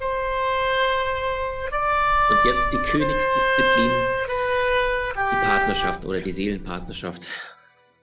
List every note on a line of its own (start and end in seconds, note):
0.00 1.71 C5
1.71 2.99 D5
2.99 4.28 C5
4.28 5.14 B4
5.15 6.01 G4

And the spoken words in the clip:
Und jetzt die Königsdisziplin, die Partnerschaft oder die Seelenpartnerschaft.